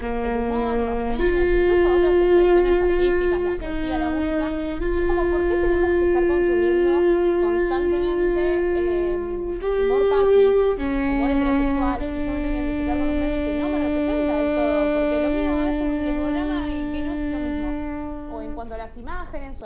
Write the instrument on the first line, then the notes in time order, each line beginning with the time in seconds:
viola
0.00 A#3
1.19 F4
3.60 D#4
4.79 F4
9.61 G4
10.77 C#4
11.98 D4